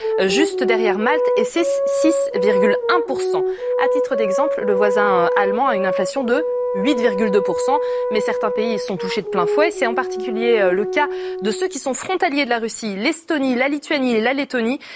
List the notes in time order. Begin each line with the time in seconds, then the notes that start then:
0.00 A4
0.26 G4
0.49 F#4
0.98 B4
1.54 C#5
2.31 B4
2.80 A#4
3.05 F#4
3.58 B4
4.09 C#5
4.58 B4
5.61 C#5
6.14 B4
8.96 A#4
9.23 G#4
9.73 F#4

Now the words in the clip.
euh, juste derrière Malte, et c'est 6,1%. À titre d'exemple, le voisin allemand a une inflation de 8,2%. Mais certains pays sont touchés de plein fouet. C'est en particulier euh, le cas de ceux qui sont frontaliers de la Russie, l'Estonie, la Lituanie et la Lettonie.